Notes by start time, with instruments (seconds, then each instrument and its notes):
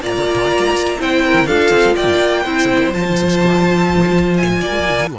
0.00 cello A#3, viola F4, violin D5 A#5
0.99 cello C4, viola E4, violin C5 G5
1.25 violin A#4
1.45 cello D4, viola F4, violin A4 F5
1.70 cello C4
1.95 cello A#3, violin D5 G5
2.42 cello C4, viola E4, violin C5
2.92 cello F3, viola F4, violin A5
4.36 violin G#5
4.60 cello A#3, violin D5